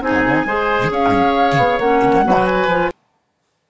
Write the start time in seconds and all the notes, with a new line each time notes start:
0.00 C4 D#4 G#4 G#5
0.45 G#3 G#4 C5
0.90 C#4 C#5 F5
1.56 B3
1.79 A#3 C#4 F#5
2.24 F#3 F#4 B4
2.44 G#5
2.67 F3 F4